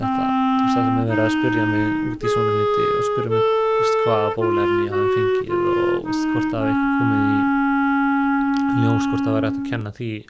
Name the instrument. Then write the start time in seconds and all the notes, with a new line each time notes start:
clarinet
0.00 C4
1.07 D#4
2.21 G#4
3.27 A4
4.38 F4
4.88 F#4
5.47 F4
6.00 D#4
6.55 C#4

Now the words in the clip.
þetta veist það sem er verið að spyrja mig út í svona hluti og spyrja mig veist, hvaða bólefni ég hafi fengið og veist, hvort það hafi eitthvað komið í ljós hvort það hægt að kenna því